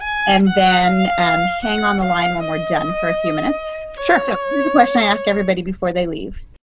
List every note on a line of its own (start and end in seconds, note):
0.00 0.39 G#5
0.46 0.83 F#5
0.83 1.61 F5
1.61 2.01 F#5
2.01 2.40 F5
2.40 3.96 D#5
3.96 5.54 C#5